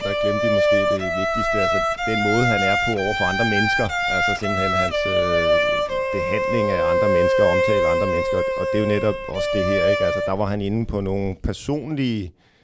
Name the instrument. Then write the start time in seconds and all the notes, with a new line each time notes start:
violin
0.00 D5
1.00 E5
1.97 F5
2.97 G5
3.88 F5
4.42 E5
4.90 D5
5.88 C5
9.34 D5